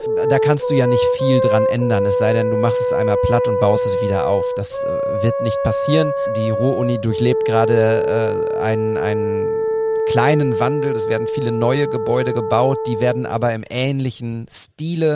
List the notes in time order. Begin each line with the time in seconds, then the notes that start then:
0.00 A4
0.59 B4
1.18 C5
1.78 B4
4.71 C#5
7.08 A4